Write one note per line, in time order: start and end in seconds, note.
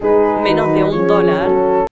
0.00 0.46 G#3
0.00 0.95 D#4
0.00 0.46 G#4
0.00 0.91 B4
0.46 0.93 D#3
0.46 0.93 F#4
0.91 1.40 F3
0.91 1.87 C#4
0.91 1.38 G#4
0.91 1.38 C#5
1.38 1.87 F#3
1.38 1.84 F#4
1.38 1.87 A4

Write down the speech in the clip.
menos de un dólar